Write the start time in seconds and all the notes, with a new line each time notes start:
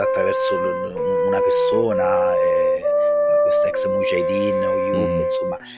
0.00 C5
0.94 B4
1.88 C5
2.81 D5
3.73 C5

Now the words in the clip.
attraverso l- una persona. Eh, questo ex Mujahideen o Yub, mm. insomma,